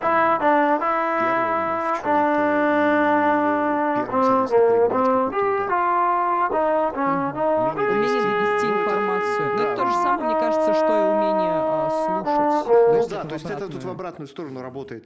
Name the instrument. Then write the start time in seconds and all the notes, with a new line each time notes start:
trombone
0.02 E4
0.40 D4
0.80 E4
2.03 D4
4.10 C4
4.49 A#3
4.91 C4
5.32 G4
5.69 F4
6.52 D#4
6.94 C#4
7.34 D#4
7.76 G#4
9.78 F4
10.20 D#4
12.24 D4
12.67 A#3